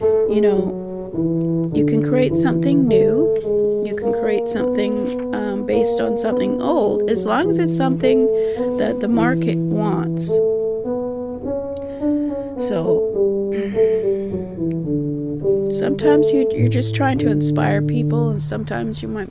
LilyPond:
\new Staff \with { instrumentName = "tuba" } { \time 4/4 \tempo 4 = 105 a8 gis8 fis4 e4 d4 | e4 a4 gis4 ais4 | b2 ais4 b4 | gis8 fis8 e4 a4 b4 |
e2 a4 b4 | cis'4 d'8 cis'8 b8 a8 g4 | a8 g8 fis8 e8 d4 g4 | a4 a,4 d2 | }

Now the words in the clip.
you know, you can create something new you can create something um, based on something old as long as it's something that the market wants. So sometimes you, you're just trying to inspire people, and sometimes you might